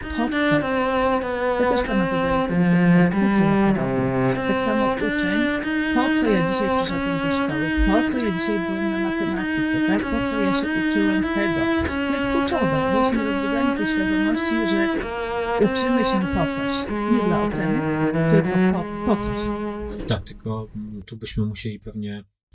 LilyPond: \new Staff \with { instrumentName = "cello" } { \time 4/4 \tempo 4 = 96 dis'8 d'8 c'4 b4 c'4 | f4 g4 c4 c'4 | d'4 dis'4 c'4 cis'4 | dis'4 e'2 dis'4 |
cis'4 dis'4 e'4 cis'4 | c'4 cis'4 dis'4 e'4 | ais4 c'4 cis'4 gis4 | dis4 e8 fis8 gis2 | }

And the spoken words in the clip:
po co? Ja też sama zadaję sobie to pytanie, po co ja to robię? Tak samo uczeń, po co ja dzisiaj przyszedłem do szkoły? Po co ja dzisiaj byłem na matematyce, tak? Po co ja się uczyłem tego? To jest kluczowe, właśnie rozbudzanie tej świadomości, że uczymy się po coś. Nie dla oceny, tylko po, po coś. Tak, tylko mm, tu byśmy musieli pewnie